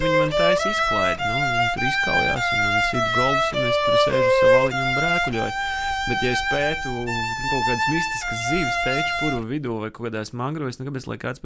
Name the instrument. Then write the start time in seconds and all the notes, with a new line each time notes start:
violin
0.00 C5
0.31 D5
0.58 E5
1.18 F5
1.76 G5
2.35 F5
2.93 E5
3.53 D5
4.10 C5
4.71 F5
5.32 G5
7.06 A5
8.21 F5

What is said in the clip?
viņi man taisa izklaidi. Nu, viņi tur izkaujās un, un sit gols, un es tur sēžu savu valiņu un brēkuļoju. Bet, ja es pētu kaut kādas mistiskas zīves teču puru vidū vai kaut kādās mangrovēs, nu kāpēc lai kāds